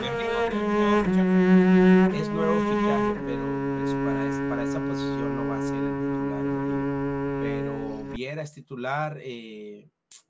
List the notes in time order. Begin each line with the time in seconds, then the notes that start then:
0.00 A#3
0.51 G#3
1.05 F#3
2.10 G#3
3.16 C#3